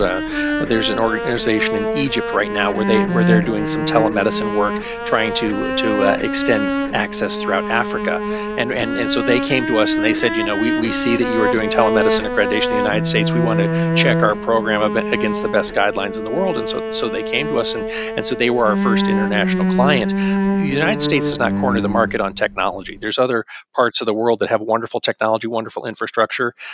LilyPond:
\new Staff \with { instrumentName = "cello" } { \time 4/4 \tempo 4 = 87 dis'8 d'8 c'8 ais8 a4 ais8 gis8 | g8 f8 dis4 gis4 ais4 | c'4 cis'4 gis2~ | gis8. cis'4 dis'4 e'8 dis'8 cis'16~ |
cis'16 b8 a4 b4 e4~ e16~ | e8. gis2 a4~ a16~ | a2. g4 | fis4 g4 d4 g,4 | }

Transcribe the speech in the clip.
Uh, there's an organization in Egypt right now where they where they're doing some telemedicine work, trying to to uh, extend access throughout Africa. And, and, and so they came to us and they said, you know, we, we see that you are doing telemedicine accreditation in the United States. We want to check our program against the best guidelines in the world. And so, so they came to us and, and so they were our first international client. The United States has not cornered the market on technology. There's other parts of the world that have wonderful technology, wonderful infrastructure.